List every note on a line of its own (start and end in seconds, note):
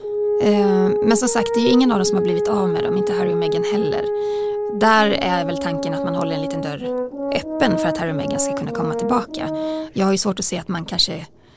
0.00 1.23 G#4
1.23 1.83 A#4
1.83 4.92 G#4
4.95 6.79 C#4
6.79 7.10 B3
7.11 7.40 C#4
7.40 8.02 D#4
8.05 8.64 C#4
8.64 9.26 A#3
9.28 9.90 D#4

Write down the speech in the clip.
Eh, men som sagt, det är ju ingen av dem som har blivit av med dem, inte Harry och Meghan heller. Där är väl tanken att man håller en liten dörr öppen för att Harry och Meghan ska kunna komma tillbaka. Jag har ju svårt att se att man kanske